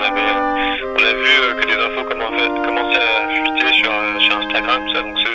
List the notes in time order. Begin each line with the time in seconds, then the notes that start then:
0.00 B3 D4 D5 G5
0.78 C4 G4 C5 D#5
1.52 G#4
2.27 D4 F4 A#4 F5
3.02 D#4 G5
3.76 G#3 C5 G#5